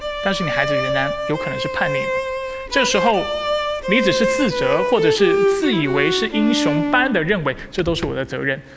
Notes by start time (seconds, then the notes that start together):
0.00 D5
1.32 C5
2.70 B4
2.90 C5
3.14 D5
3.82 C5
4.49 B4
4.95 A4
5.17 G4
5.62 F#4
5.72 E4
5.84 F#4
6.31 D4